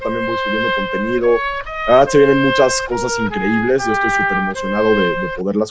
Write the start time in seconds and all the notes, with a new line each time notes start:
0.00 C5
1.21 C#5
1.65 D#5
2.05 C5
2.91 A#4
3.30 G#4
3.78 G4
4.54 C5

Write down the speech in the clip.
también voy subiendo contenido. La verdad se vienen muchas cosas increíbles. Yo estoy súper emocionado de, de poderlas